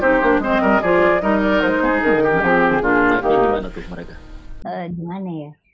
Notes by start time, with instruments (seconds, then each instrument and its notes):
0.00 bassoon C4, clarinet D#4, oboe G4, flute C5
0.22 bassoon A#3, clarinet D4
0.39 bassoon G#3, clarinet C4, oboe C5
0.46 flute D#5
0.61 bassoon G3, oboe A#4
0.81 bassoon F3, clarinet F4, oboe G#4, flute D5
1.20 bassoon G3, clarinet D#4, oboe A#4, flute D#5
1.41 flute D5
1.61 bassoon G#3, flute C5
1.83 oboe G#4
2.02 bassoon D#3, flute A#4
2.23 oboe G4
2.31 clarinet C#4
2.40 bassoon F3, clarinet C4, flute G#4
2.81 bassoon A#2, clarinet D4, oboe F4
3.19 bassoon D#3, clarinet A#3, oboe D#4, flute G4